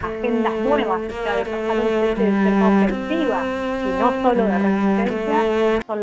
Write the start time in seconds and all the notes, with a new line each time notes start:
0.01 A3
1.10 A#3
1.45 A3
2.16 G3
2.89 C4
4.34 G3
5.09 A3